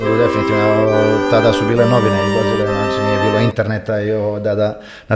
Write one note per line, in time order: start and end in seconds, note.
0.00 0.89 C4
0.00 0.88 E4
0.00 1.77 G4
0.00 0.86 C5
0.86 1.74 B3
0.86 1.76 D4
0.86 1.74 G5
1.74 2.62 G3
1.74 3.51 G4
1.74 2.65 D5
1.74 2.64 A#5
2.65 3.51 C4
2.65 3.51 D#5
2.65 3.51 A5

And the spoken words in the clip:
definitivno, tada su bile novine izlazile, znači nije bilo interneta i o, da, da na